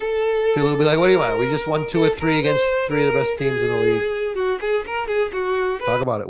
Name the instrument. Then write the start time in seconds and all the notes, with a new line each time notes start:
violin
0.00 A4
0.95 A#4
1.93 A4
2.20 A#4
2.43 C5
2.89 A#4
3.38 G#4
4.35 F#4
4.61 G#4
4.86 A#4
5.07 G#4
5.32 F#4
5.80 B4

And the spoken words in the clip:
Philly will be like, what do you want? We just won two or three against three of the best teams in the league. Talk about it.